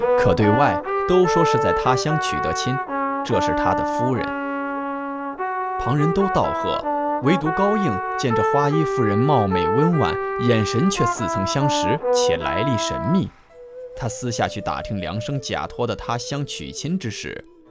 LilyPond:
\new Staff \with { instrumentName = "trombone" } { \time 4/4 \tempo 4 = 145 b4 d'4 g'4 a'4~ | a'8 g'8 fis'2 cis'4 | d'2 cis'2~ | cis'4 fis'4. g'8 fis'8 e'8~ |
e'8 d'4 cis'8 fis'2 | a'4 g'2 a'4 | g'2~ g'8 f'8 e'4 | d'4 b4 e'2 | }